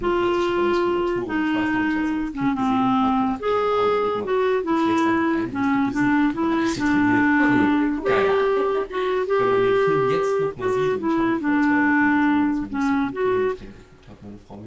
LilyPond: \new Staff \with { instrumentName = "clarinet" } { \time 4/4 \tempo 4 = 142 f'2. dis'4~ | dis'4. cis'8 c'2 | gis'2 fis'4 e'4~ | e'4 cis'4 d'4 e'4 |
d'2. g'4~ | g'4 fis'4 g'2~ | g'4 fis'4 e'4 d'4~ | d'2 cis'4 fis'4 | }